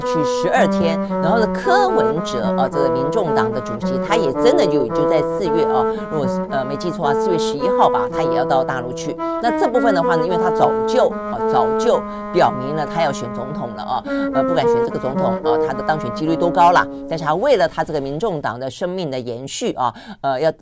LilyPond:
\new Staff \with { instrumentName = "bassoon" } { \time 4/4 \tempo 4 = 111 b4 g4 fis4 b8 a8 | gis8 fis8 e4 a8 gis8 fis8 e8 | d4 e4 a4 gis8 fis8 | gis4 a4 b4 e4~ |
e4 e'8 dis'8 cis'8 b8 a4~ | a8 gis8 a4 gis2~ | gis2 cis'8 c'8 ais8 gis8 | fis8 dis8 gis4 cis2 | }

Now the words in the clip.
去十二天，然后呢，柯文哲啊，这个民众党的主席，他也真的就就在四月啊，如果呃没记错啊，四月十一号吧，他也要到大陆去。那这部分的话呢，因为他早就啊早就表明了他要选总统了啊，呃，不管选这个总统啊，他的当选几率多高了，但是他为了他这个民众党的生命的延续啊，呃，要。